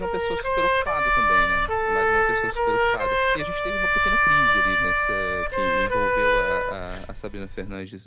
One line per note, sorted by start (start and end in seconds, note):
0.00 0.42 A#4
0.43 0.85 C5
0.85 1.68 D5
1.68 2.53 A4
2.55 2.97 A#4
2.98 3.38 C5
3.38 5.49 D5
5.51 5.89 C5
5.89 6.74 B4